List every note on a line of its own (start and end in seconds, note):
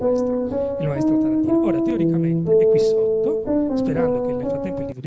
0.00 0.50 B3
0.50 0.95 C#4
0.95 1.45 D#4
1.47 1.95 E4
1.95 2.45 E3
2.45 3.45 A3
3.46 3.69 D4
3.69 3.94 C4
3.96 4.42 B3
4.42 4.92 C#4